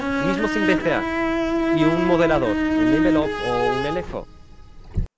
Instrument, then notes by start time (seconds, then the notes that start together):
cello
0.00 C#4
0.38 D#4
0.80 E4
2.44 D#4
3.22 G#4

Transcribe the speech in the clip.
mismo sin BCA, y un modelador, un envelope o un LFO,